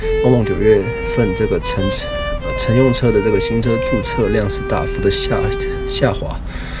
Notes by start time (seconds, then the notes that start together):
0.01 A4
0.42 G4
0.60 A4
0.79 A#4
1.60 B4
1.78 C5
1.99 D5
2.40 C5
3.01 A#4
3.64 C5
4.02 A#4
4.22 G#4
4.44 G4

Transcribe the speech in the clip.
欧盟九月份这个乘呃乘用车的这个新车注册量是大幅的下下滑。